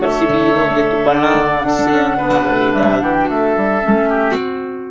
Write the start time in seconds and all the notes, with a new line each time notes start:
0.00 A3 A4 C#5 E5
1.10 D3 D5 F#5
1.62 D4 A4
1.89 C#4
2.17 B3 B4
2.48 A3
2.73 G3 E5
3.00 E3 G4 F#5
3.13 G5
3.28 A3 A4 E5
3.56 G3
3.81 A3 C#4
4.09 G4